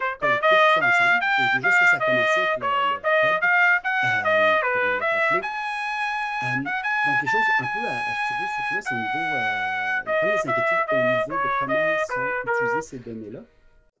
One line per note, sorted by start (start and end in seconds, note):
0.00 0.18 C5
0.21 0.41 D5
0.41 0.81 D#5
0.81 1.20 F5
1.20 1.61 G5
1.62 1.99 F5
1.99 2.60 D#5
2.61 3.01 C#5
3.03 3.41 D#5
3.41 3.81 F5
3.83 4.24 F#5
4.24 4.62 D#5
4.62 5.00 B4
5.00 5.40 E5
5.42 6.62 G#5
6.65 6.83 F#5
6.83 7.23 G#5
7.25 7.62 A5
7.62 8.83 G#5
8.84 10.05 F#5
10.06 10.46 D#5
10.46 10.87 E5
10.87 11.27 D#5
11.30 11.68 C#5
11.68 12.08 D#5
12.09 12.46 B4
12.46 12.86 A#4